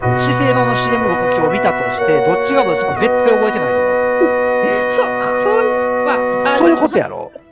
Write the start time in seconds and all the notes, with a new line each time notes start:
0.00 B2 F#4 B4 D#5
0.98 B3
1.49 E5
1.96 A#3 C#5 F#5
2.95 B3 B4 D#5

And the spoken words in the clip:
資生堂の CM 僕今日見たとして、どっちがどっちか絶対覚えてないと思う。そう、そういう、まあ、あそういうことやろ？